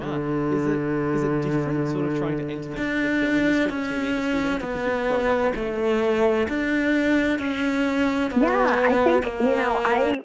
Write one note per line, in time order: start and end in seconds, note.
0.00 2.76 D3
2.76 3.68 D4
3.68 4.60 C#4
4.60 5.52 B3
5.55 6.47 A3
6.48 7.38 D4
7.38 8.30 C#4
8.30 9.22 B3
9.22 10.15 A#3